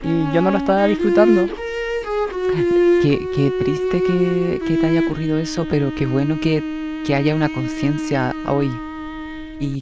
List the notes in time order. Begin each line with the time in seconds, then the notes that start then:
0.02 C#4
0.76 D#4
0.98 F4
1.57 A#4
2.03 G#4
2.30 F#4
2.56 F4
3.10 F#4
4.60 E4
5.13 D#4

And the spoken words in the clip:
y yo no lo estaba disfrutando. qué, qué triste que, que te haya ocurrido eso, pero qué bueno que, que haya una conciencia hoy. Y